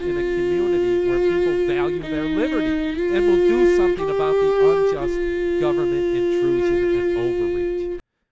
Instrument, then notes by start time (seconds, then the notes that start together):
viola
0.00 F4
2.02 D#4
2.96 F4
3.98 G4
4.99 F4